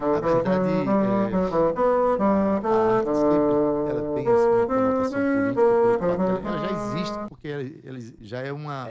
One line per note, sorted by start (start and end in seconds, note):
0.00 0.19 D3
0.21 0.43 E3
0.44 0.85 F#3
0.85 1.28 G3
1.32 1.50 F#3
1.50 1.72 E3
1.75 2.17 B3
2.17 2.61 G3
2.62 3.04 A3
3.04 4.23 D3
4.24 4.67 A#3
4.67 5.10 C4
5.10 5.54 C#4
5.55 5.99 A#3
5.99 6.17 F3
6.17 6.39 F#3
6.43 7.28 G#3